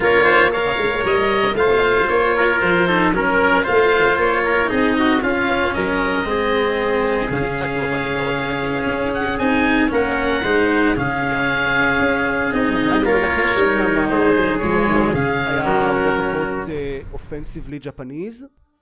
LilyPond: <<
  \new Staff \with { instrumentName = "oboe" } { \time 4/4 \tempo 4 = 115 cis''4 f''4 dis''4 f''4 | cis''4 c''4 ais'4 f''4 | cis''4 dis''4 f''4 dis''4~ | dis''2 f''2~ |
f''4. fis''8 gis''4 fis''4~ | fis''4 f''2. | dis''4 cis''2 c''4 | cis''4 f''4 ais'2 | }
  \new Staff \with { instrumentName = "trumpet" } { \time 4/4 ais'8 c''8 cis''2 c''4~ | c''8 ais'4 a'8 ais'4 c''4~ | c''8 ais'8 gis'8 fis'8 f'4 ais'4 | gis'1~ |
gis'2. ais'4 | c''4 gis'2.~ | gis'4 ais'2 gis'4~ | gis'2 fis'2 | }
  \new Staff \with { instrumentName = "cello" } { \time 4/4 f'4 ais'2 f'4~ | f'4. dis'8 cis'4 f'4~ | f'4 dis'4 cis'2 | c'2 cis'2~ |
cis'2 dis'4 cis'4 | dis'4 cis'2. | dis'4 f'4 dis'2 | gis4 cis'2. | }
  \new Staff \with { instrumentName = "tuba" } { \time 4/4 ais4. gis8 g4 a4 | ais4 f4 fis4 a4 | ais4 c'4 cis'4 fis4 | gis2 cis2~ |
cis4 cis'4 c'4 ais4 | gis4 cis2 cis'4 | c'4 ais4 g4 gis8 fis8 | f8 dis8 cis4 fis2 | }
>>